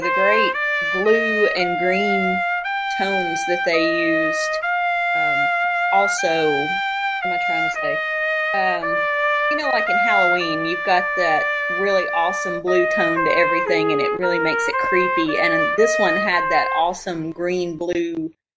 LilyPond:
\new Staff \with { instrumentName = "trumpet" } { \time 4/4 \tempo 4 = 114 c''4 d''4 dis''4 f''4~ | f''4 g''2 dis''4~ | dis''8. f''2. g''16~ | g''4.~ g''16 f''4 dis''4~ dis''16~ |
dis''8. d''4. dis''8 f''4 d''16~ | d''1 | dis''4 c''4 gis'4 ais'4 | c''4 d''4 dis''4 c''4 | }